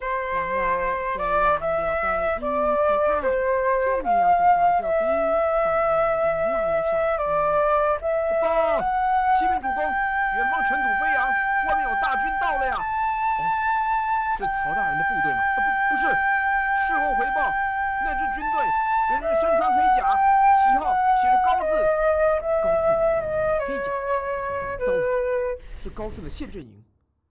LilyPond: \new Staff \with { instrumentName = "flute" } { \time 4/4 \tempo 4 = 75 c''4. d''8 e''4 d''4 | c''4 f''4 e''2~ | e''4 d''4 e''4 fis''4 | g''1 |
a''2 g''2~ | g''2. a''4 | e''8 fis''8 g''4 fis''4 dis''4 | e''4 dis''8 cis''4. b'4 | }